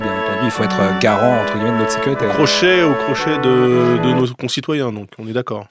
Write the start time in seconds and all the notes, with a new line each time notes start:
0.00 A3 E4 A4 C#5
0.53 F#3 F#4 D5
1.05 G#3 E4 B4 E5
1.30 D5
1.56 A3 A4 C#5
2.10 G#3 B4 D5
2.64 A3 A4 C#5
3.17 D3 F#4 B4
3.70 E3 E4 G#4
3.96 D4